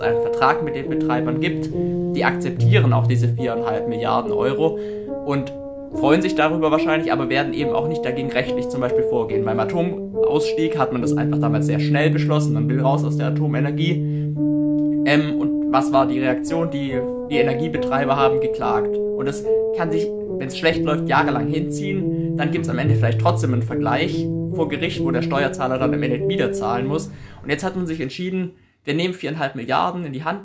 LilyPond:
\new Staff \with { instrumentName = "tuba" } { \time 4/4 \tempo 4 = 71 ais4 dis4 f4 ais,4 | ais4 gis4 cis'4 dis'4 | e'4 ais4 b8 a8 g4 | a4 d2.~ |
d4 d'2~ d'8 cis'8 | b8 ais8 b8 a8 gis4 a8 gis8 | fis8 e8 d4 e4 a,4 | d8 e8 fis8 e8 fis8 d8 g4 | }